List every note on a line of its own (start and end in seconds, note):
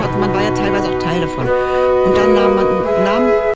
0.00 1.41 B2
0.00 1.44 D#4
0.00 1.44 B4
0.06 1.44 F#4
1.44 2.15 B3
1.44 2.84 F#4
1.44 3.54 B4
1.44 2.84 D#5
2.17 2.85 A#3
2.84 3.54 G#3
2.84 3.54 G#4
2.84 3.54 E5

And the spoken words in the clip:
hat. Man war ja teilweise auch Teil davon. Und dann nahm man, nahm